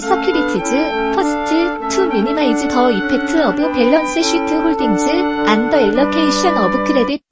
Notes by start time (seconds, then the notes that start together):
0.00 A3 C#4 A4 F5
0.29 B3 D4
0.57 C#4 E4 G5
0.90 A3 C#4
1.18 D4 F5
1.79 A3 C#4 E5
2.10 G5
2.25 E5
2.38 D4 F#5
2.99 C#4
3.57 B3 B4 G5
4.17 C#4 E4 A4
4.74 D4 F#5
5.35 D3
5.94 G3 B4 D5